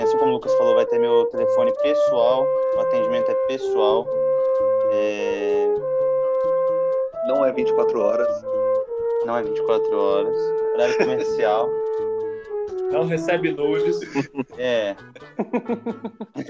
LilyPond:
\new Staff \with { instrumentName = "horn" } { \time 4/4 \tempo 4 = 137 a'4 c''4 ais'4 c''4 | d''4 c''2.~ | c''16 g'4 c''2~ c''8 ais'16~ | ais'16 gis'4 c''2~ c''8.~ |
c''16 e''4 a'4 d''4 c''8.~ | c''16 ais'4 a'2~ a'8.~ | a'1~ | a'8 gis'8 fis'4 e'8 fis'8 gis'4 | }